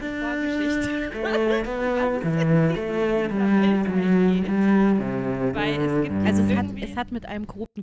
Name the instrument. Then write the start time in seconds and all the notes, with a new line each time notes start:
cello
0.00 D4
1.13 A3
1.65 B3
2.23 E3
2.75 A3
3.29 G3
3.87 F#3
4.47 G3
4.99 C3
5.54 D3
6.09 G2